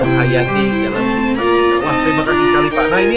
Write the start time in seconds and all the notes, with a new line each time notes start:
0.00 C3 E4 C5 G5
0.28 F4
0.47 G3 G4
0.71 E4
0.93 A3 C4 A5
1.35 A#3 F4 D5 A#5
1.80 C4 D#4 D#5 A5
2.25 D4 F4 D5 A#5
2.70 D#4 A#4 G5
2.94 F4 G#5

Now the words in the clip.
menghayati dalam kehidupan kita. Wah, terima kasih sekali Pak. Nah, ini